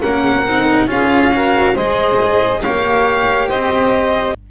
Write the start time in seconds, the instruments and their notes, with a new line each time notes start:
0.00 double bass A#3, cello C#4, saxophone A#4, violin F#5
0.46 double bass C4, cello D#4
0.86 double bass C#4, cello F4, saxophone G#4, violin F5
1.33 cello F#4, saxophone A#4
1.73 double bass G#3, cello G#4, saxophone C5, violin D#5
2.61 double bass A#3, cello G4, saxophone C#5, violin F5
3.47 double bass C4, saxophone C5, violin D#5